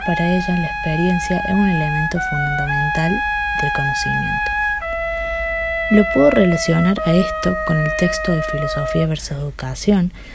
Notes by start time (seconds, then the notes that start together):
0.00 G#5
2.15 F#5
2.67 G#5
4.81 E5
6.96 D#5